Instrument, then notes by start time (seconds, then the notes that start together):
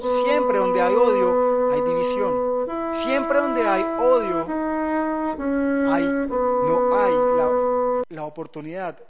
bassoon
0.00 B3
2.66 E4
4.47 D#4
5.37 C#4
6.29 B3